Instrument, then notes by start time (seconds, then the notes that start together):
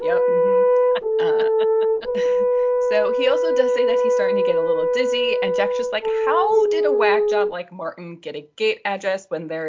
horn
0.00 B4
1.01 A4
2.04 B4
6.01 A4
6.52 G#4